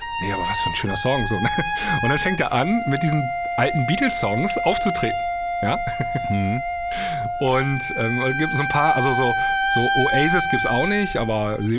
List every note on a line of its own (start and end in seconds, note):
0.00 0.83 A#5
0.86 2.50 G#5
2.50 7.50 F5
7.52 11.68 G5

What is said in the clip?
Nee, aber was für ein schöner Song. So, ne? Und dann fängt er an, mit diesen alten Beatles-Songs aufzutreten. Ja. Mhm. Und ähm, gibt so ein paar, also so, so Oasis gibt's auch nicht, aber die